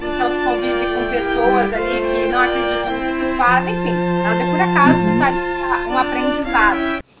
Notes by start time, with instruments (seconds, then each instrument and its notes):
0.00 cello D4, viola F4, violin D5 A5
0.58 cello A#3, violin G5
0.87 cello A3
1.13 cello A#3, viola E4, violin G4
1.43 cello G3
1.72 cello A3, viola F4, violin C5 F5
2.03 violin G5
2.31 cello A#3, violin D5
2.87 cello C4, viola E4, violin C5
3.45 cello F3, viola F4, violin A5
5.33 cello F4
5.88 cello D4, violin D5
6.43 cello C#4, viola E4, violin F5
6.72 violin E5 G5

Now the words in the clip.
Então tu convive com pessoas ali que não acreditam no que tu faz, enfim, nada é por acaso, uhum. tu tá ali um aprendizado.